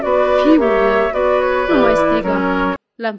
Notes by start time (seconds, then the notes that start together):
0.00 B3 F#4 B4 D5
0.55 A#3 G4 C#5 E5
1.11 B3 F#4 B4 D5
1.40 C#5
1.67 E3 G4 D5
1.93 E4
2.22 F#3 C#4 A#4 C#5